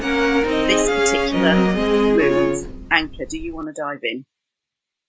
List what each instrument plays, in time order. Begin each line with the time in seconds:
0.00 cello A#3, viola C#4, violin A#4 F#5
0.43 cello C4, viola D#4, violin D#5
0.66 violin G#4
0.86 cello C#4, viola C#4, violin F5
1.30 cello F#3, violin A#4 D#5
1.54 viola C4
1.65 viola A#3
1.73 cello G#3, viola C4, violin G#4
2.18 cello C#3, viola F4, violin C#5